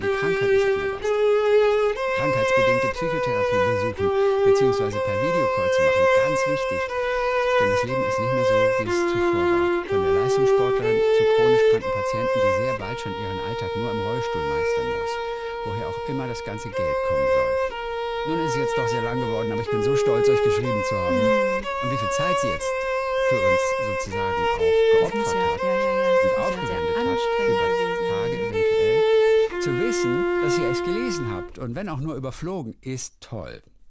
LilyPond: \new Staff \with { instrumentName = "violin" } { \time 4/4 \tempo 4 = 61 g'4 gis'4 c''4 b'4 | g'4 c''2 b'4 | c''4 f'4 g'4 a'4 | c''4 ais'2.~ |
ais'4 c''4 ais'2 | gis'4 c''4 cis''4 c''4~ | c''8 ais'8 a'8 ais'8 c''4 ais'4~ | ais'4 a'4 f'2 | }